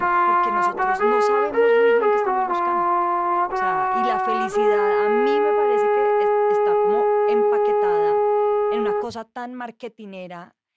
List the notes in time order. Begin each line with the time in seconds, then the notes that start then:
0.00 F4
0.78 F#4
0.99 G#4
1.53 A#4
2.00 G#4
2.25 F#4
2.49 F4
3.51 F#4
4.52 G#4